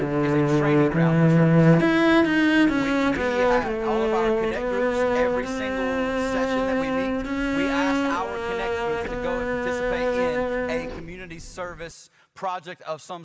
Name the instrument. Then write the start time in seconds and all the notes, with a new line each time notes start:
cello
0.00 D3
0.93 E3
1.80 E4
2.25 D#4
2.69 C#4
3.16 B3
3.63 A3
4.54 B3
5.43 C4
7.25 C#4
8.14 A#3
9.07 B3